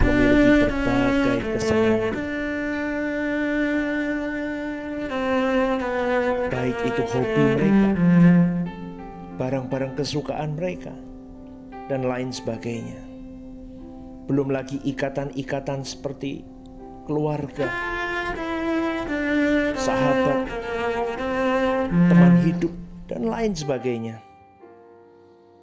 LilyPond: \new Staff \with { instrumentName = "cello" } { \time 4/4 \tempo 4 = 85 d'4 cis'4 a4 d'4~ | d'2.~ d'16 c'8.~ | c'16 b4 ais4 a8 g8 f8.~ | f16 c'2.~ c'8.~ |
c'1~ | c'1~ | c'4 f'4 e'4 d'4 | c'4 ais4 c'4 f4 | }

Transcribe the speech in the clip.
memiliki berbagai kesenangan baik itu hobi mereka, barang-barang kesukaan mereka, dan lain sebagainya. Belum lagi ikatan-ikatan seperti keluarga, sahabat, teman hidup, dan lain sebagainya.